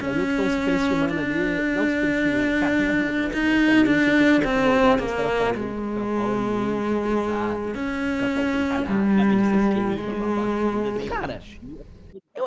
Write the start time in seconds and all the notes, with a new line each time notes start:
0.00 C#4
1.09 D4
3.33 D#4
3.86 D4
4.44 C4
4.98 A#3
5.54 G#3
7.74 C#4
8.87 G3
9.96 G#3